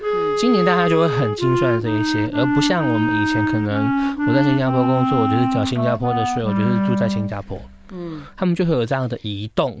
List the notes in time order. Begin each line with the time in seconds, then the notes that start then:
0.00 G#4
1.38 F4
1.81 D#4
2.30 D4
2.75 D#4
3.69 C#4
4.15 D4
4.61 C4
5.73 A3
5.99 B3
6.41 G3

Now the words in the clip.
嗯，今年大家就会很精算这一些，而不像我们以前可能我在新加坡工作，我就是缴新加坡的税，我就是住在新加坡。嗯，他们就会有这样的移动。